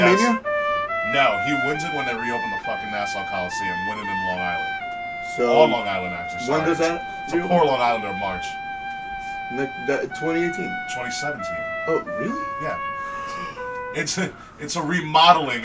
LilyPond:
\new Staff \with { instrumentName = "trumpet" } { \time 4/4 \tempo 4 = 137 c''4 d''4 e''4 f''4 | g''4 a''4 g''2 | a''4 c'''16 a''8. g''4 f''4~ | f''2. g''4~ |
g''1~ | g''2. fis''4~ | fis''2 e''4. d''8 | cis''2. b'4 | }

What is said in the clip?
yes. Mania. No, he wins it when they reopen the fucking Nassau Coliseum. Win it in Long Island. So All Long Island, actually. when Sorry. does that It's a poor Long Islander March ne- that- 2018. 2017. Oh, really? Yeah. It's a it's a remodeling.